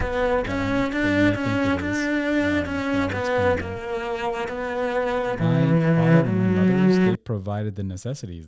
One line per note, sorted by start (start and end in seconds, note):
0.00 0.45 B3
0.47 0.92 C#4
0.92 1.34 D4
1.34 1.79 C#4
1.80 2.65 D4
2.65 3.10 C#4
3.12 3.57 B3
3.60 4.48 A#3
4.48 5.38 B3
5.39 6.25 E3
6.25 7.14 F#3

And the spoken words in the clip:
that I'm that you may think it is, um, but I will explain that. My father and my mother's they provided the necessities.